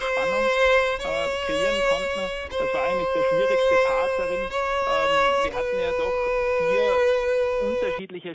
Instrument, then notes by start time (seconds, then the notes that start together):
violin
0.00 C5
0.99 C#5
2.50 C5
4.50 C#5
5.52 B4